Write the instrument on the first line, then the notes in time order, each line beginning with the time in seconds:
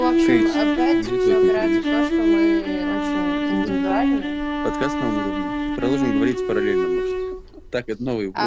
viola
0.00 E4
0.52 D4
0.76 E4
1.06 F#4
1.61 E4
1.83 D4
2.09 E4
2.65 D4
3.67 C#4
4.22 D4
5.78 C#4
6.32 F#4